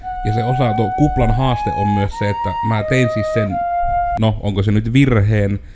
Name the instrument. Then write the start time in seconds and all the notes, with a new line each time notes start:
flute
0.00 F#5
1.36 G#5
2.11 A#5
2.77 D#5
3.48 F5